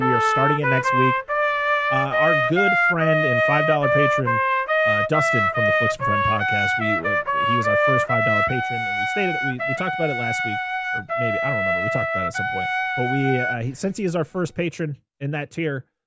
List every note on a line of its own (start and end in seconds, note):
0.00 0.62 A4
0.62 0.83 B4
0.83 1.26 C5
1.28 2.10 D5
2.10 2.53 D#5
2.55 2.97 F5
2.98 3.81 D#5
3.81 4.23 D5
4.25 4.67 C5
4.67 5.09 D#5
5.12 5.53 E5
5.53 5.96 D#5
5.99 6.39 C#5
6.39 6.80 F#5
6.80 7.01 E5
7.03 7.24 D5
7.26 7.63 C#5
7.63 8.06 D5
8.08 8.48 E5
8.48 9.55 F#5
9.58 9.77 E5
9.77 11.05 F#5
11.09 12.33 E5
12.33 13.61 F#5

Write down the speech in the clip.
We are starting it next week. Uh, our good friend and five dollar patron, uh, Dustin from the Flicks and Friend podcast. We uh, he was our first five dollar patron, and we stated we we talked about it last week, or maybe I don't remember. We talked about it at some point, but we uh, he, since he is our first patron in that tier,